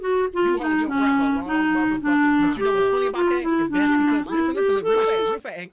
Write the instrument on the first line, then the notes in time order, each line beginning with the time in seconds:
clarinet
0.00 F#4
0.33 F4
0.59 D#4
0.86 C#4
1.45 D#4
2.00 D4
2.57 G4
3.14 F4
3.41 E4
3.68 D4
4.27 E4
4.54 G4
4.82 A4